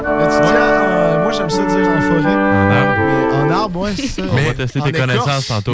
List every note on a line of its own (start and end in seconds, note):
0.00 1.49 D3
0.00 1.50 A3
0.00 1.49 F#4
0.00 1.46 D5
1.46 2.23 F#3
1.46 2.93 D4
1.46 2.20 A4
1.46 2.22 A4
2.22 2.95 G3
2.22 3.68 G4
2.22 2.95 B4
2.93 3.68 C3
2.93 3.66 E4
2.93 3.69 A4